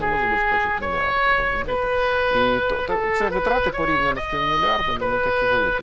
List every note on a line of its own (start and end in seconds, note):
0.00 0.81 G#4
0.81 1.64 C#5
1.67 2.89 B4
2.89 3.30 A4
3.30 3.72 B4
3.72 4.14 C#5
4.16 4.99 D#5
5.00 5.81 B4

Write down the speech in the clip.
йому забезпечить мільярди, розумієте? І то- це витрати порівняно з тими мільярдами не такі великі.